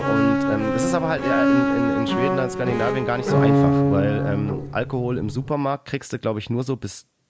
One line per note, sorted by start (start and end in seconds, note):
0.00 0.58 C#4
0.58 1.18 C4
1.19 2.08 C#4
2.08 2.68 F#3
2.69 3.29 G#3
3.30 4.50 C#3